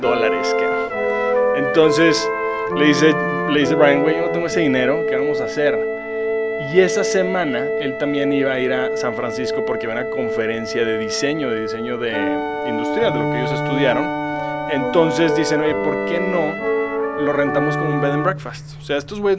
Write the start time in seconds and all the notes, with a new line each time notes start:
0.00 A3 C4 A4 F5
0.89 G#3 B3 B4 E5
1.35 D5
1.81 A3 E4 A4 C5
2.68 F3 F4 D5
3.54 E3 B3 G#4 E5
4.45 A3 C#4 A4
12.08 D4 F#5
13.01 D3
13.88 D4
14.32 C#4
14.77 B3 B4
15.23 A3
15.64 G3 E5
16.57 A3 C#4 A4
17.02 D5
17.45 D3 F#4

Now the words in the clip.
dólares, Entonces le dice, le dice Brian, güey, yo no tengo ese dinero, ¿qué vamos a hacer? Y esa semana él también iba a ir a San Francisco porque había una conferencia de diseño, de diseño de industrial, de lo que ellos estudiaron. Entonces dicen, oye, ¿por qué no lo rentamos como un bed and breakfast? O sea, estos güeyes